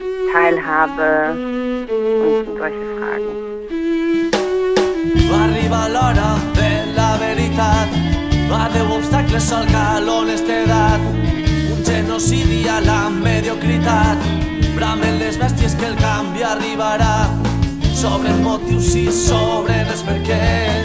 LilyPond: \new Staff \with { instrumentName = "viola" } { \time 4/4 \tempo 4 = 97 fis'4 cis'4 b4 a4 | gis2 e'4 fis'4 | e'4 d'2 cis'4~ | cis'4 d'2. |
e'2 dis'4 e'4~ | e'2 d'4 dis'4~ | dis'4 cis'2.~ | cis'4 c'4 f'2 | }